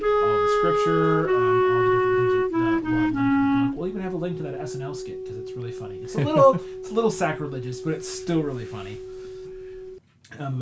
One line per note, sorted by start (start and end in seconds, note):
0.00 1.24 G#4
1.24 2.49 F#4
2.49 2.80 E4
2.81 3.11 D#4
3.11 3.73 C#4
3.73 9.98 F#4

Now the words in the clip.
all the scripture, um, all the different things. The, we'll have a link to the book. We'll even have a link to that SNL skit because it's really funny. It's a little, it's a little sacrilegious, but it's still really funny. Um,